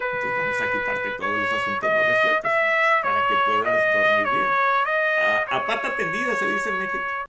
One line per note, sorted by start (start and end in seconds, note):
0.00 1.20 B4
1.20 1.81 C#5
1.82 2.42 D#5
2.43 3.03 E5
3.03 3.63 C#5
3.64 4.24 D#5
4.24 4.85 C#5
4.85 5.45 D#5
5.47 7.26 C#5